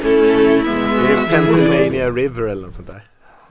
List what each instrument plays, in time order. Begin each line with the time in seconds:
0.00 cello A3, viola C#4, violin E4 A4
0.64 cello G#3, viola B3, violin E5
0.95 violin F#4
1.26 cello E3, viola E4, violin G#4
1.59 violin D5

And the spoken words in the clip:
här kan inte jag. Är det Jag Pennsylvania River eller något sånt där?